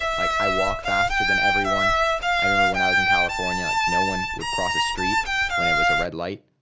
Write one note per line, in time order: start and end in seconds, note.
0.00 0.82 E5
0.84 1.09 F5
1.09 1.64 G5
1.64 2.19 E5
2.22 2.74 F5
2.74 3.28 G5
3.28 4.38 A5
4.41 4.96 A#5
4.97 5.25 A5
5.25 5.49 G5
5.49 6.04 F5